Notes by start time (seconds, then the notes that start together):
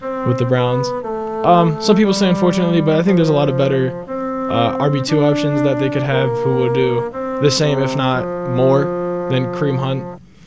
0.01 C4
0.54 B3
1.02 A3
2.02 G3
3.05 F3
4.06 C4
5.07 D4
6.09 A#3
7.11 C4
7.60 C3
8.14 F3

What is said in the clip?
with the Browns. Um, some people say unfortunately, but I think there's a lot of better uh, RB two options that they could have who will do the same, if not more, than Kareem Hunt.